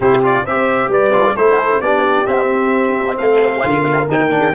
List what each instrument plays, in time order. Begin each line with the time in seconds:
0.00 tuba C3, trombone E4, horn G4, trumpet C5
0.22 trombone F4, trumpet D5
0.43 tuba C4, trombone G4, horn C5, trumpet E5
0.88 tuba G3, horn B4, trumpet D5
1.12 trombone F4
1.36 tuba A3, trombone E4, horn A4, trumpet C5
1.80 tuba B3, trombone D4, horn G4, trumpet D5
2.26 tuba C4, trombone C4, trumpet E5
3.17 tuba A3, horn A4, trumpet F5
3.62 tuba D3, trombone F4, horn A#4
4.07 tuba D#3, trombone D#4, trumpet G5
4.30 trombone D4